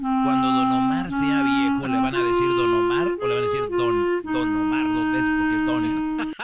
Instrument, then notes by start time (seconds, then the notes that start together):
clarinet
0.00 C4
1.08 C#4
1.83 C4
2.11 F4
3.17 G#4
3.68 F4
4.23 D#4